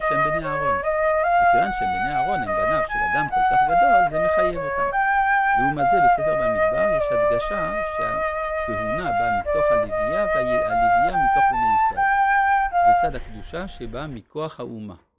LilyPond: \new Staff \with { instrumentName = "flute" } { \time 4/4 \tempo 4 = 146 dis''4 cis''4 dis''4 f''4 | fis''2 dis''4 gis''4 | fis''4 f''4 dis''4 cis''4 | g''2 f''4 dis''4~ |
dis''4 d''4 dis''2~ | dis''2 f''4 d''4 | dis''2 f''4 g''4 | a''4 g''2 f''4 | }